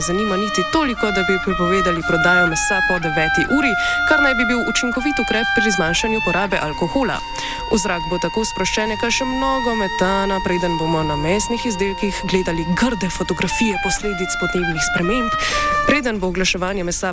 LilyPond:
\new Staff \with { instrumentName = "oboe" } { \time 4/4 \tempo 4 = 120 dis''2 f''4 dis''4 | f''4 gis''4 g''4 f''4~ | f''2 g''2 | a''4 ais''2.~ |
ais''1~ | ais''1~ | ais''2. a''8 g''8 | f''4~ f''16 g''16 f''8 dis''4 d''4 | }